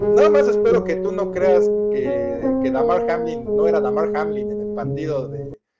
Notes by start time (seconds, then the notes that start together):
0.00 G#3
0.68 F#3
1.40 G#3
2.04 C#4
2.42 C4
2.76 A#3
3.45 G#3
4.83 C#3